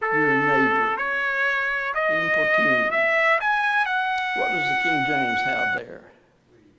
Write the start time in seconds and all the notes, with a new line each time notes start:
0.01 A4
0.97 C#5
1.94 D#5
2.90 E5
3.40 G#5
3.85 F#5